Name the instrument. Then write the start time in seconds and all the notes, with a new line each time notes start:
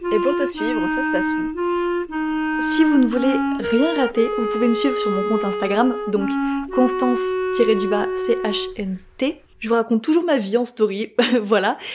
clarinet
0.00 F4
0.54 D#4
1.54 F4
2.08 D#4
3.11 C#4
3.60 A#4
4.13 G#4
6.14 C#4
6.68 F#4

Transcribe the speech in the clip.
Et pour te suivre, ça se passe où? Si vous ne voulez rien rater, vous pouvez me suivre sur mon compte Instagram, donc constance-du-bas CHNT. Je vous raconte toujours ma vie en story, voilà.